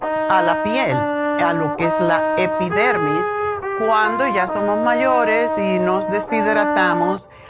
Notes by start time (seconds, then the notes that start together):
0.02 D#4
0.89 D4
1.81 D#4
2.69 G#4
3.61 G4
4.03 F4
4.48 D#4
6.28 D4